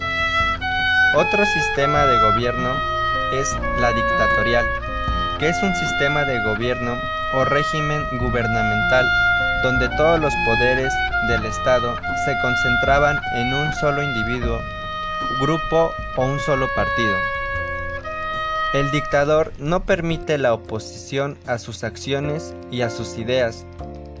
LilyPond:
\new Staff \with { instrumentName = "oboe" } { \time 4/4 \tempo 4 = 100 e''4 fis''4 gis''4 e''4 | dis''2 cis''2 | dis''4 f''2 dis''4~ | dis''2 f''2~ |
f''8 fis''8 gis''4 fis''8 f''8 dis''4 | f''2 fis''4 f''4 | dis''2. cis''4~ | cis''2 dis''2 | }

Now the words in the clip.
Otro sistema de gobierno es la dictatorial, que es un sistema de gobierno o régimen gubernamental donde todos los poderes del Estado se concentraban en un solo individuo, grupo o un solo partido. El dictador no permite la oposición a sus acciones y a sus ideas.